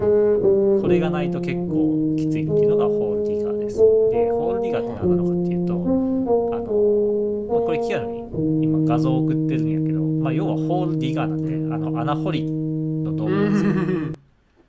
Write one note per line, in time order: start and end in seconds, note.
0.00 0.39 G#3
0.42 0.83 G3
0.86 1.68 F3
1.68 2.47 D#3
2.47 3.72 G#3
3.76 4.12 A3
4.12 4.96 A#3
5.02 5.84 F3
5.84 6.25 C4
6.26 6.67 A#3
6.67 7.48 G#3
7.48 8.32 A#3
8.33 14.14 D#3